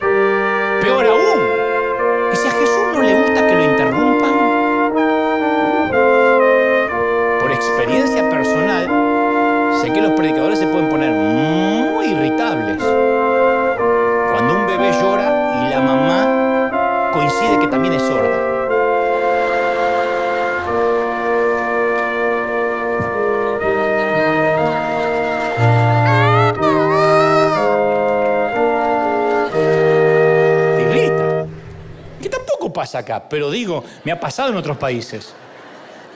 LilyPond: <<
  \new Staff \with { instrumentName = "trumpet" } { \time 4/4 \tempo 4 = 61 d''4 f''4 d''4 dis''4 | f''4 g''4 f''8 dis''8 d''4 | dis''4 f''4 g''2~ | g''4 f''4 d''4 g''4~ |
g''4 f''4 e''4 f''4~ | f''4 d''2. | dis''4 f''2 dis''4 | f''2 dis''2 | }
  \new Staff \with { instrumentName = "horn" } { \time 4/4 ais'4 c''4. ais'8 a'4 | ais'2 c''4 ais'4~ | ais'8 a'8 ais'2.~ | ais'4 c''4 ais'4 d''4 |
c''4 e''8 ais'8 c''2~ | c''4 ais'2.~ | ais'2~ ais'8 gis'8 g'4 | c''4 ais'8 gis'8 g'2 | }
  \new Staff \with { instrumentName = "trombone" } { \time 4/4 g'4 f'2 dis'4 | f'4 dis'8 d'8 c'4 f'4 | dis'4 f'4 dis'2~ | dis'4 c'4 f'4. d'8 |
e'4 f'4 g'4 f'4~ | f'1 | dis'2 d'4 dis'4~ | dis'4 d'4 ais2 | }
  \new Staff \with { instrumentName = "tuba" } { \time 4/4 g4 a4 ais4 c'4 | d'4 dis'4 a4 ais4 | c'4 d'4 dis'2~ | dis'4 a4 ais4 b4 |
c'4 cis'8. d'16 c'8 ais8 a4~ | a4 ais2~ ais8 gis8 | g8 dis8 ais4 ais,4 dis4 | gis4 ais4 dis2 | }
>>